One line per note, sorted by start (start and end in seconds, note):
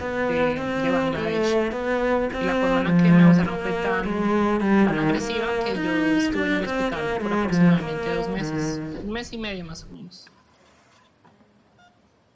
0.00 0.57 B3
0.57 1.14 C4
1.16 1.72 A3
1.72 2.29 B3
2.33 2.85 C4
2.85 3.43 F3
3.46 4.03 A#3
4.04 4.60 G#3
4.60 4.89 G3
4.89 5.17 D#3
5.18 5.75 A#3
5.75 6.33 D#4
6.34 6.63 D4
6.65 6.93 C4
6.93 7.20 A#3
7.20 7.49 G#3
7.50 7.79 F3
7.79 8.37 A#3
8.37 8.94 D#3